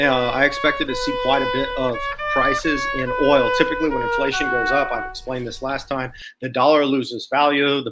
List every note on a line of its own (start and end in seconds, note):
0.00 0.42 B4
0.42 0.85 C#5
0.87 1.93 B4
1.93 2.14 C#5
2.17 2.61 D5
2.63 3.05 C#5
3.05 3.89 B4
3.89 4.31 A#4
4.31 5.17 F#4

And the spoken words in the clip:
Uh, I expected to see quite a bit of prices in oil. Typically, when inflation goes up, I've explained this last time, the dollar loses value, the